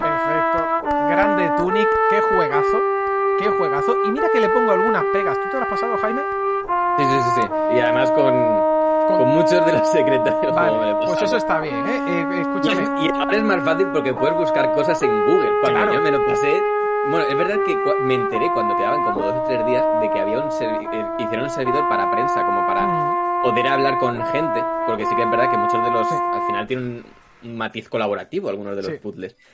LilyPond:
\new Staff \with { instrumentName = "trombone" } { \time 4/4 \tempo 4 = 72 e'4 d'4 a'4 g'4~ | g'4 a'4 g'2 | f'4 dis'2.~ | dis'2 cis'2~ |
cis'4 dis'4 gis'2~ | gis'4 g'4 f'4 dis'4~ | dis'4 e'4 f'2~ | f'4 e'4 f'2 | }